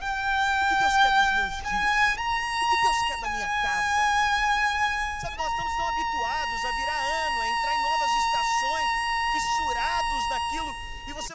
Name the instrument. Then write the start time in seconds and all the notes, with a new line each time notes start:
violin
0.00 G5
1.64 G#5
2.17 A#5
3.24 G#5
5.37 A#5